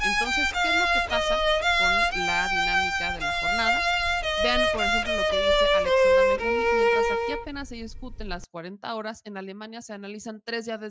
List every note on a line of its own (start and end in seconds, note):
0.00 0.25 G#5
0.25 0.51 G5
0.53 1.06 F5
1.09 1.61 D#5
1.61 2.10 F5
2.10 3.17 G5
3.20 4.22 F5
4.22 4.75 D#5
4.78 5.04 F5
5.05 5.31 D#5
5.31 5.84 D5
5.84 6.37 C5
6.38 7.44 A#4